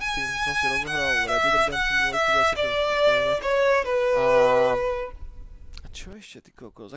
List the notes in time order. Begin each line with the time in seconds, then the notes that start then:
0.00 G#5
0.86 F#5
1.27 E5
1.71 F#5
2.12 E5
2.55 D5
3.42 C#5
3.85 B4